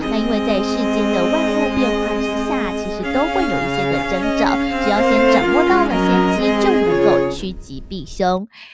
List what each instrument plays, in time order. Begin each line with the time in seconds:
0.00 cello G#3, viola C4, violin G#4 D#5
3.01 viola C#4, cello C#4, violin F5
3.52 cello C#3
4.01 cello C#4
4.22 violin D#5
4.47 violin F5
4.71 cello C4
4.95 cello A#3, viola C4, violin C5
5.20 cello A3
5.41 cello A#3, viola C#4, violin F4
5.69 cello G#3
5.89 cello F#3, violin A#4 D#5
6.34 cello G#3, viola C4, violin G#4
6.86 cello C#3, viola F4, violin C#5